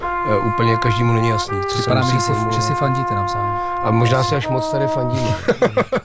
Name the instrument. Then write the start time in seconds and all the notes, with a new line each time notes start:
trombone
0.01 F4
1.48 G4
2.00 F4
4.42 D#4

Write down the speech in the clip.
úplně každému není jasný. Co Připadá mi, že si, že si fandíte navzájem. A možná si až moc tady fandíme.